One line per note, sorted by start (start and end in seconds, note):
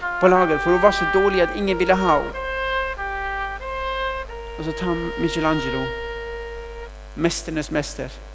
0.00 0.33 F4
0.33 1.63 G4
1.67 2.32 A#4
2.33 2.96 C5
2.96 3.60 G4
3.60 4.25 C5
4.28 6.89 A#4